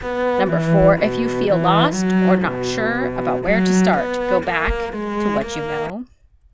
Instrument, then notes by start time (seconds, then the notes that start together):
cello
0.02 B3
0.47 E3
0.99 B2
1.50 E3
1.92 F#3
2.44 B2
3.46 F#3
3.93 B3
4.43 A#3
4.92 G#3
5.41 A#3